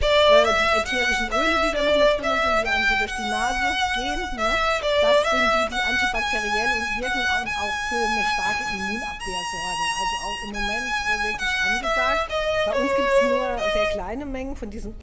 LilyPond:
\new Staff \with { instrumentName = "violin" } { \time 4/4 \tempo 4 = 137 d''4 e''4 fis''4 e''4 | d''4 e''4 g''4 fis''4~ | fis''2 e''4 d''4 | e''4 fis''4 gis''2 |
fis''4 gis''2.~ | gis''4 ais''2. | gis''2 fis''4 e''4 | dis''4 cis''2 dis''4 | }